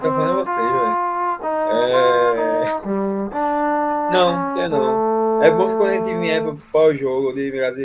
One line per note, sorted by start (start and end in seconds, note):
0.00 0.45 C4
0.45 1.39 F4
1.42 1.89 D#4
1.92 2.35 F4
2.35 2.82 D#4
2.84 3.31 G3
3.32 4.23 D4
4.23 4.69 C#4
4.69 6.56 A3